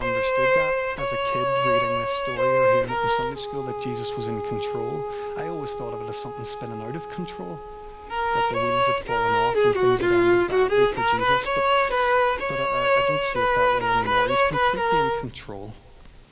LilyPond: \new Staff \with { instrumentName = "violin" } { \time 4/4 \tempo 4 = 126 c''2 cis''2~ | cis''4 c''4 ais'4 gis'4~ | gis'1~ | gis'1~ |
gis'4 ais'4 cis''4 ais'4 | gis'8 fis'8 f'4 fis'8 gis'8 ais'8 b'8 | cis''4 b'4 cis''2 | b'4 ais'8 b'8 cis''8 b'8 ais'4 | }